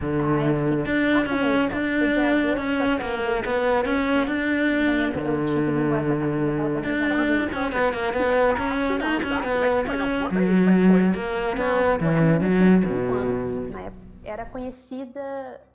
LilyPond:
\new Staff \with { instrumentName = "cello" } { \time 4/4 \tempo 4 = 140 d2 d'4 cis'4 | d'2 cis'4 ais4 | b4 cis'4 d'2 | d1 |
d'4. cis'8 b8 ais8 b4 | cis'4 dis'8 cis'8 b4 cis'4 | fis2 ais4 b4 | e4 fis4 b,2 | }